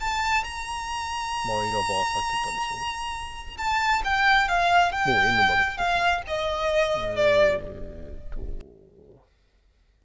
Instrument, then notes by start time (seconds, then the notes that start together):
violin
0.00 A5
0.43 A#5
3.57 A5
4.04 G5
4.48 F5
4.92 G5
5.77 F5
6.27 D#5
7.16 D5